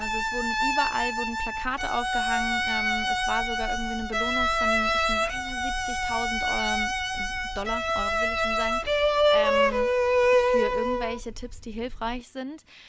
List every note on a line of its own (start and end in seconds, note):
0.00 1.76 A5
1.77 4.12 F#5
4.12 5.29 E5
5.29 7.64 F#5
7.65 8.83 E5
8.86 9.43 D5
9.43 9.72 C#5
9.72 11.19 B4